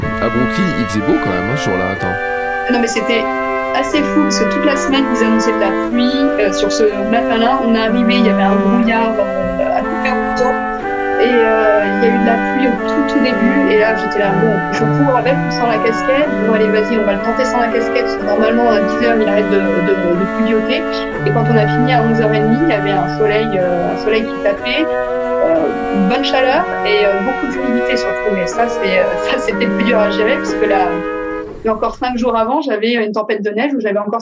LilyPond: <<
  \new Staff \with { instrumentName = "flute" } { \time 4/4 \tempo 4 = 61 e''4 f''4 g''4 e''4 | d''4 c''4 d''4 e''4 | d''4 e''4 fis''4 g''4~ | g''4 e''4 fis''2~ |
fis''8 e''2 d''4 e''8~ | e''4. fis''2~ fis''8~ | fis''8 cis''8 dis''8 e''8 fis''2 | dis''4 b'4 cis''4 b'4 | }
  \new Staff \with { instrumentName = "trumpet" } { \time 4/4 cis''4 d''2 c''4 | b'4 a'4 g'2~ | g'2 a'4 g'8 a'8 | b'4 a'2~ a'8 b'8 |
cis''8 b'4 a'8 g'8 fis'4 b'8~ | b'8 a'2.~ a'8 | fis'2. ais'4 | b'4 dis'4 ais'4 gis'4 | }
  \new Staff \with { instrumentName = "cello" } { \time 4/4 a'2 g'2~ | g'8 f'8 e'4 d'4 c'4 | g4 c'2 d'4~ | d'4 cis'4 d'2~ |
d'4. cis'4 d'4.~ | d'8 cis'4 d'2~ d'8 | cis'4 b4 cis'4 fis'4~ | fis'4 gis'4 dis'2 | }
  \new Staff \with { instrumentName = "double bass" } { \time 4/4 a4 d'8 c'8 b4 c'4 | g4 a4 b4 c'4 | b4 c'4 a4 b4 | g4 a8 g8 fis8 e8 d8 e8 |
fis8 g4 a8 ais8 b8 a8 g8~ | g8 a4 d2~ d8 | ais4 b4 ais4 fis4 | b4 ais8 gis8 g4 gis4 | }
>>